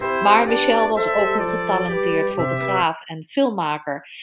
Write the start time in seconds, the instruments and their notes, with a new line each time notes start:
0.00 tuba C4, trombone E4, horn G4, trumpet C5
0.46 tuba B3, trombone D4, trumpet D5
0.92 tuba A3, trombone A4, horn C5, trumpet E5
1.16 tuba G3
1.38 tuba F3, trumpet D5
1.87 tuba G3, trombone G4, horn B4
2.37 tuba C3, horn C5, trumpet E5
2.59 horn B4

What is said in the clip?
Maar Michel was ook een getalenteerd fotograaf en filmmaker.